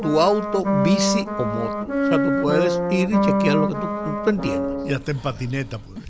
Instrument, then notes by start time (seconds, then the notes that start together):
bassoon
0.00 G#3
0.63 G3
1.24 G#3
1.87 C#4
2.46 F3
3.11 G3
3.71 G#3
4.36 C#3